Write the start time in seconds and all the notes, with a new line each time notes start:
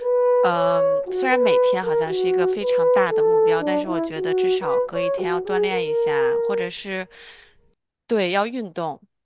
0.00 B4
0.51 C#5
1.06 F#4
1.28 B4
1.83 A#4
2.06 F#4
2.60 B4
3.08 A4
3.60 D4
3.84 E4
4.15 F#4
4.62 B4
4.92 C#5
5.18 F#4
5.45 G#4
5.70 A#4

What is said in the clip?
嗯，虽然每天好像是一个非常大的目标，但是我觉得至少隔一天要锻炼一下，或者是对要运动，